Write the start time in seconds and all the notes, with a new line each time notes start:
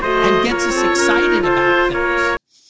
0.00 A3 F#4 C5 D#5
0.48 A#3 F4 A#4 C#5
0.69 C4
0.76 A4
0.94 C#4 A#4
1.20 D#4
1.42 F4 A4 C5
1.91 A#3 A#4 C#5